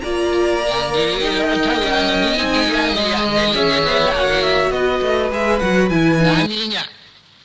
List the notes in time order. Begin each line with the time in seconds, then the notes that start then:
0.00 A#3 F4 D5 A#5
0.62 A#4
1.19 D#4 D#5 G5
1.82 C#4
2.36 C4 D#4 G#5
2.67 A#3
2.93 G#3 G#4 D#5
3.53 C#4 C#5 E5
3.83 B3
4.13 A#3 F#4 F#5
4.42 E5
4.71 B3 B4 D#5
5.01 A3
5.31 G#3 G#4 E5
5.59 F#3 F#4 F#5
5.89 E3 E4 G#5
6.19 D#4